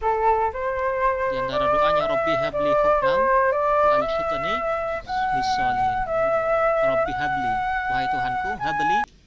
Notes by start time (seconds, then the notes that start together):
0.01 A4
0.53 C5
1.51 D5
2.00 E5
2.52 D5
3.01 C5
3.52 D5
4.01 E5
5.06 F#5
6.06 E5
7.05 F#5
8.59 G#5